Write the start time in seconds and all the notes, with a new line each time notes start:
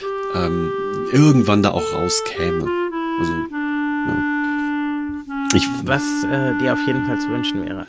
0.01 G4
1.74 A4
2.34 G4
2.63 F4
2.90 E4
3.50 D4
5.25 C#4
5.84 D4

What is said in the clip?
ähm, irgendwann da auch rauskäme. Also, ja. Ich, was äh, dir auf jeden Fall zu wünschen wäre.